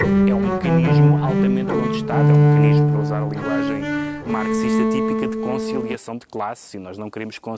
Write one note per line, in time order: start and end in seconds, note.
0.01 0.44 G3
0.44 0.65 F#3
0.65 0.86 E3
0.86 1.26 D3
1.26 1.69 G3
1.72 2.11 A3
2.11 3.38 D3
3.41 3.80 C#4
3.80 4.23 D4
4.27 5.95 A3